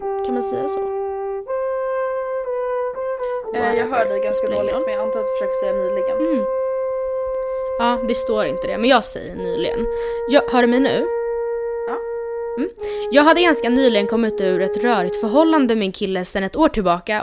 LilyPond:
\new Staff \with { instrumentName = "horn" } { \time 4/4 \tempo 4 = 122 g'2. c''4~ | c''4 b'4 c''8 b'8 a'4 | c''1~ | c''1~ |
c''2. ais'4~ | ais'1~ | ais'2 gis'4 ais'4~ | ais'4 gis'2. | }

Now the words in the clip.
Kan man säga så? Eh, jag hör dig ganska dåligt men jag antar att du försöker säga nyligen. Mm. Ja, det står inte det, men jag säger nyligen. Jag, hör du mig nu? Ja. Mm. Jag hade ganska nyligen kommit ur ett rörigt förhållande med en kille sedan ett år tillbaka